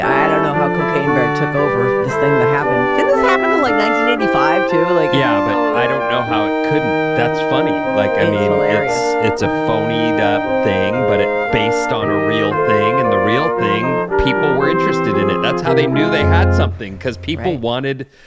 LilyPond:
<<
  \new Staff \with { instrumentName = "trumpet" } { \time 4/4 \tempo 4 = 115 a'4 d''2. | c''4 d''4 e''4 f''4 | g''4 a''2 gis''8 g''8~ | g''1 |
f''2 g''2~ | g''4 f''2 dis''4 | c''4 d''4 c''4 ais'4 | c''4 gis'4 g'8 f'4. | }
  \new Staff \with { instrumentName = "horn" } { \time 4/4 e'4 a'2 b'4 | a'4 g'2 d''4 | c''2 d''2 | ais'2. c''4~ |
c''4 ais'2. | c''2 ais'2 | c''4. ais'4 a'8 g'4~ | g'4. f'8 e'4 c'4 | }
  \new Staff \with { instrumentName = "trombone" } { \time 4/4 cis'4 d'8 e'8 fis'4 g'4 | e'4 d'4 a'16 c'16 e'8 a'4 | g'4 f'2. | dis'1~ |
dis'4 d'4 dis'2~ | dis'2 d'4 g'4 | f'2~ f'8 dis'8 d'4 | c'2 ais8 gis4. | }
  \new Staff \with { instrumentName = "tuba" } { \time 4/4 g4 f4 d4 g4 | a4 b4 c'4 d'4 | e'4 f'4 d'4 ais4 | dis'4 dis4 dis'8 d'8 c'8 ais8 |
gis4 ais4 dis4 dis'8 d'8 | c'8 ais8 gis4 ais4 dis4 | a4 ais4 f4 g8 f8 | e4 f4 c4 f,4 | }
>>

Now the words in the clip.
I don't know how Cocaine Bear took over this thing that happened. Didn't this happen in like 1985 too? Like Yeah, but so- I don't know how it couldn't. That's funny. Like I It's mean, hilarious. it's it's a phonied up thing, but it based on a real thing, and the real thing, people were interested in it. That's how they knew they had something because people Right. wanted